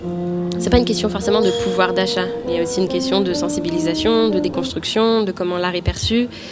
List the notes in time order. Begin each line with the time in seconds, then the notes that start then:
0.01 F3
1.21 A#3
2.44 B3
2.87 C4
3.30 D4
3.67 D#4
4.29 D4
4.52 C4